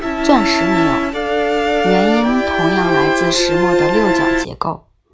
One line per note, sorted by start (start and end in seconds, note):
0.00 1.13 C#4
0.00 1.11 E4
0.00 1.11 E5
0.00 1.14 A5
1.11 2.24 D4
1.11 2.22 A4
1.11 2.79 D5
1.11 2.23 F5
2.23 3.35 E4
2.23 3.36 G4
2.23 3.34 G5
2.83 4.45 C5
3.34 3.91 F4
3.34 4.45 F4
3.34 4.45 A5
3.91 4.45 E4